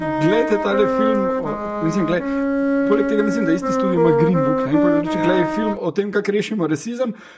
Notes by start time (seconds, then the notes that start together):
0.00 D#4
0.70 C4
1.44 G#3
2.17 C#4
3.61 C4
3.95 A#3
4.32 C4
4.72 D4
5.04 D#4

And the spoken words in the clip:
gledajte tale film. O, mislim, gled, poleg tega mislim, da isti studio ima Green Book. Ne? In poleg tega, Ja. gledaj film o tem, kako rešimo rasizem,